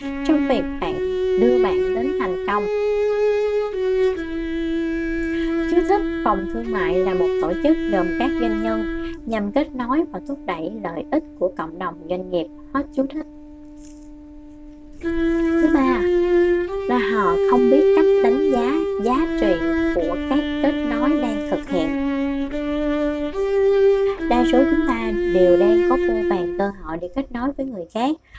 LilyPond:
\new Staff \with { instrumentName = "viola" } { \time 4/4 \tempo 4 = 72 cis'4 fis'2 gis'4~ | gis'8 fis'8 e'2. | fis'4 e'2 d'4~ | d'1~ |
d'2 e'4 f'4 | g'2. e'4 | d'2 cis'4 d'4 | g'4 e'4 f'2 | }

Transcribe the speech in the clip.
trong việc bạn đưa bạn đến thành công Chú thích Phòng Thương mại là một tổ chức gồm các doanh nhân nhằm kết nối và thúc đẩy lợi ích của cộng đồng doanh nghiệp. Hết chú thích. Thứ ba là họ không biết cách đánh giá giá trị của các kết nối đang thực hiện. Đa số chúng ta đều đang có vô vàng cơ hội để kết nối với người khác